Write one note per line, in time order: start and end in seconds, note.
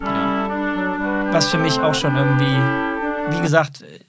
0.00 0.75 G3
0.00 0.47 C#4
0.00 0.48 E4
0.00 0.99 A4
0.48 0.98 D4
0.48 1.52 D4
0.75 0.98 F#3
0.98 1.48 G3
0.98 1.24 F#4
0.98 1.50 B4
1.24 1.74 G4
1.49 1.98 A3
1.49 2.00 C4
1.49 2.00 C5
1.77 2.01 F#4
1.98 2.48 B3
1.98 2.50 D4
1.98 3.23 G4
1.98 2.52 B4
2.48 2.98 C#4
2.48 3.01 E4
2.48 3.47 A4
3.01 3.47 D4
3.01 3.39 D4
3.23 3.47 F#4
3.39 3.47 C4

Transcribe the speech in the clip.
Ja. Was für mich auch schon irgendwie, wie gesagt,